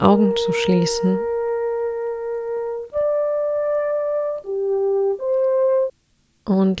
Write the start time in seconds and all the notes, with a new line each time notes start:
0.00 A#4
2.92 D5
4.43 G4
5.19 C5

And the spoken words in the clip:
Augen zu schließen. Und